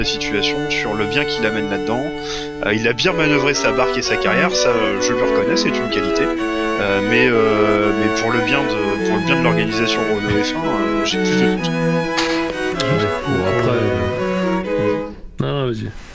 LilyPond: <<
  \new Staff \with { instrumentName = "violin" } { \time 4/4 \tempo 4 = 127 fis''1~ | fis''2~ fis''8 b'4 e''8~ | e''8 fis''8 e''8 d''8 cis''8 b'4. | e''4. fis''2 e''8~ |
e''8 fis''2 gis''4.~ | gis''8 fis''2 e''4 fis''8~ | fis''8 gis''2 fis''8 e''4 | fis''8 e''8 dis''4 cis''4 b'4 | }
  \new Staff \with { instrumentName = "violin" } { \time 4/4 a'1~ | a'2~ a'8 gis'4 ais'8 | b'8 cis''4 b'4 fis'4 e'8 | fis'8 gis'4 cis''4 b'8 a'8 gis'8~ |
gis'8 cis''4 b'4. a'8 b'8 | gis'8 cis''4 b'2 a'8~ | a'8 b'2~ b'8 c''8 cis''8~ | cis''4. b'4 ais'8 gis'4 | }
  \new Staff \with { instrumentName = "viola" } { \time 4/4 d'1~ | d'2~ d'8 e'8 fis'8 g'8~ | g'8 fis'4. e'8 d'8 cis'8 b8~ | b8 e'2 dis'4 e'8~ |
e'4. dis'4 e'4.~ | e'4. dis'4 e'4 dis'8~ | dis'8 b4 e'4 fis'8 gis'4 | fis'2~ fis'8 e'8 dis'4 | }
  \new Staff \with { instrumentName = "cello" } { \time 4/4 d1~ | d2~ d8 d'4 cis'8 | b8 ais8 fis8 b4. a8 gis8~ | gis8 cis'8 b8 a4 b4 cis'8 |
b8 a4 b8 a8 gis8 fis8 e8~ | e8 a4 b4 gis4 fis8~ | fis8 e4 e'4 dis'8 cis'8 b8 | ais4 b4 fis4 gis4 | }
>>